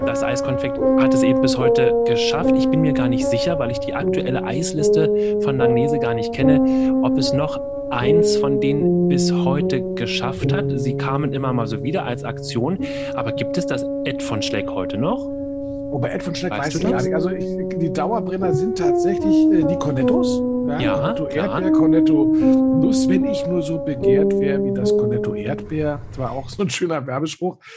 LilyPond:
\new Staff \with { instrumentName = "tuba" } { \time 4/4 \tempo 4 = 75 cis'4 c'4 ais4 c'4 | cis'4 fis4 gis4 ais4 | c'4 cis'4 gis4 f4 | fis4 cis2. |
cis'1~ | cis'4 fis2 fis'8 f'8 | dis'8 cis'8 b4 cis'4 dis'4 | c'4 cis'4 g4 gis4 | }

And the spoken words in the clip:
Das Eiskonfekt hat es eben bis heute geschafft. Ich bin mir gar nicht sicher, weil ich die aktuelle Eisliste von Langnese gar nicht kenne, ob es noch eins von denen bis heute geschafft hat. Sie kamen immer mal so wieder als Aktion. Aber gibt es das Ed von Schleck heute noch? Oh, bei Ed von Schleck weißt weiß ich das? gar nicht. Also ich, die Dauerbrenner sind tatsächlich äh, die Cornettos. Ja, ja Cornetto klar. Erdbeer, Cornetto Nuss, wenn ich nur so begehrt wäre wie das Cornetto Erdbeer. Das war auch so ein schöner Werbespruch